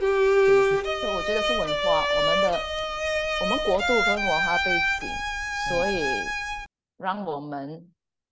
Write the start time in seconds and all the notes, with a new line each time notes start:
0.00 G4
0.84 D#5
1.67 D5
2.52 D#5
3.78 F5
4.16 G5
5.00 G#5